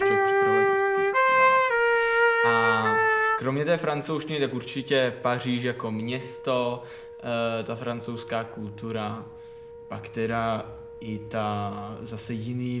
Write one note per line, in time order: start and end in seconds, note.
0.00 1.13 G4
1.13 1.70 C5
1.70 2.83 A#4
2.84 3.40 A4
3.40 12.46 A#4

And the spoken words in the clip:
člověk připravuje, tak vždycky testy dá lépe. A kromě té francouzštiny, tak určitě Paříž jako město, uh, ta francouzská kultura, pak teda i ta zase jiný